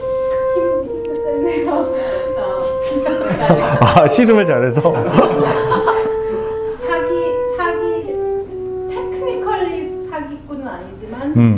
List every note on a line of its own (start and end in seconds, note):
0.00 0.85 C5
0.86 1.71 A#4
1.72 3.40 C5
3.40 4.24 D5
4.25 4.67 C5
4.68 5.10 A#4
5.10 6.79 A4
6.79 7.62 B4
7.62 8.04 A4
8.04 8.46 G4
8.48 10.17 F#4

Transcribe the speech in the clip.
힘 힘도 세네요. 아, 아, 씨름을 잘해서 사기 사기 테크니컬리 사기꾼은 아니지만 음.